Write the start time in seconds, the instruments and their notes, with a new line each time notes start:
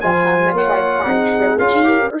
0.00 tuba F3, trombone F4, horn C5, trumpet G#5
0.52 tuba A#3, horn C#5, trumpet F#5
1.05 tuba C4, trombone D#4, horn G#4
1.58 tuba C#4, trombone F4, trumpet F5
1.83 trombone G4, horn A#4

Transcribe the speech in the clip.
they'll have Metroid Prime Trilogy or